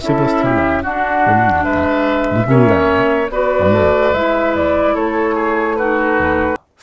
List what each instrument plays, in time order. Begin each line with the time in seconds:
0.00 bassoon C#4, clarinet E4, oboe A4, flute E5
0.44 oboe G4
0.82 bassoon D4, clarinet D4, oboe F#4, flute F#5
1.64 bassoon G#3, oboe B4, flute E5
2.44 bassoon A#3, clarinet C#4, oboe C#5
3.29 bassoon B3, clarinet F#4, oboe B4, flute D5
3.72 bassoon A3
4.13 bassoon G#3, clarinet E4, flute E5
4.55 flute D5
4.94 bassoon A3, oboe A4, flute C#5
5.34 oboe G#4
5.76 clarinet D#4, oboe F#4, flute B4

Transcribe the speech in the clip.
실버스톤 나옵니다. 누군가의 엄마 역할이에요. 아,